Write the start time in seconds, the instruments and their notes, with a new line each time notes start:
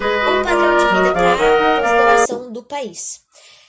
0.00 bassoon G#3, clarinet G#4, oboe B4, flute D#5
0.22 clarinet F#4
0.44 clarinet F4, oboe A#4, flute D5
0.89 bassoon F#3, clarinet F#4, flute D#5
1.13 bassoon F3, clarinet G#4, oboe D5, flute F5
1.37 bassoon D#3, clarinet A#4, oboe D#5, flute F#5
1.59 bassoon D#4
1.81 bassoon A#3, oboe D5, flute F5
2.04 clarinet G#4